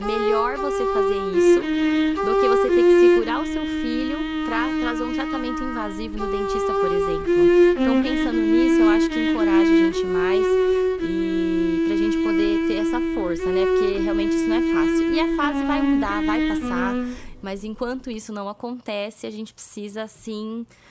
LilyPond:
\new Staff \with { instrumentName = "viola" } { \time 4/4 \tempo 4 = 112 gis'4 g'4. f'8 dis'4 | g'4 f'4 dis'2~ | dis'2.~ dis'8 g'8~ | g'4. f'4 c'8 dis'8 e'8~ |
e'4 dis'8 e'4 fis'4.~ | fis'8 e'2.~ e'8~ | e'4 fis'4 e'2~ | e'8. d'16 cis'4 dis'4 b4 | }